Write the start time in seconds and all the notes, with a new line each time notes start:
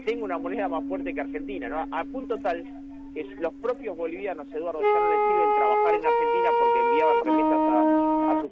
0.00 C#4
4.78 G#4
6.02 A#4
7.23 D#4